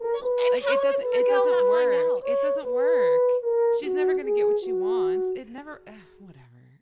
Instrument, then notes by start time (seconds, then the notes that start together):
horn
0.00 A#4
0.22 B4
0.61 C#5
1.01 B4
2.22 C#5
2.63 B4
3.42 A#4
3.82 F#4
4.22 G#4
4.62 F#4